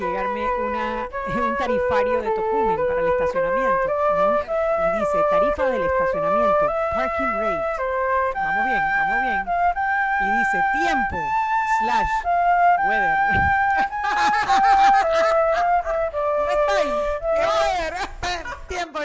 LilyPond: \new Staff \with { instrumentName = "flute" } { \time 4/4 \tempo 4 = 108 b'2 cis''4 b'4 | a'4 b'4 c''4 d''4 | e''4 d''4 c''4 d''4 | e''2 c''4 g''4~ |
g''4 f''8 g''2~ g''8 | a''2 f''4 g''4~ | g''4 gis''4 g''4 e''4 | f''8 e''8 d''2 e''4 | }